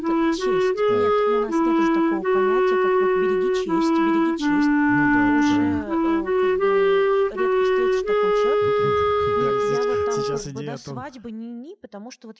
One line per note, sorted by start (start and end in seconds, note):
0.00 0.37 E4
0.37 0.74 F#4
0.74 1.47 G#4
1.48 2.20 E4
2.20 3.65 F#4
3.65 4.37 E4
4.37 5.84 D4
5.86 6.23 E4
6.23 6.57 F#4
6.57 7.30 G4
7.34 8.03 F#4
8.03 10.41 G#4